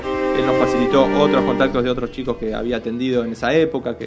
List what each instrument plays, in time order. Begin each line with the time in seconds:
0.00 cello C4, viola D#4, violin G4 C5
0.89 cello G3, viola D4, violin A#4